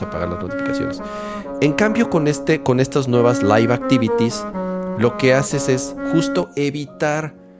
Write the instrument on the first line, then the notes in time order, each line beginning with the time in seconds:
bassoon
0.00 G#3
0.46 C#4
0.98 G#3
1.42 C#3
3.10 C#4
3.80 C4
4.06 A#3
4.28 G#3
4.52 F#3
5.00 G#3
5.49 C#3
5.95 C#4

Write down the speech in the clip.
a apagar las notificaciones. En cambio, con, este, con estas nuevas live activities, lo que haces es justo evitar